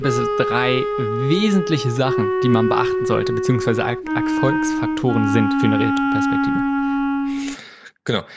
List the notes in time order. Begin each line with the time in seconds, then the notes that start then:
0.01 G#4
2.03 F#4
4.03 D#4
5.04 C#4